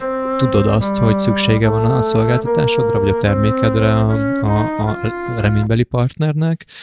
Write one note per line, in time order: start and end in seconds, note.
0.00 0.79 C4
0.79 1.60 G3
1.62 2.43 A3
2.44 3.24 A#3
3.24 4.05 C4
4.07 4.45 C#4
4.45 4.85 D#4
4.85 5.66 F4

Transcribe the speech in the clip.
tudod azt, hogy szüksége van a szolgáltatásodra, vagy a termékedre a, a, a reménybeli partnernek,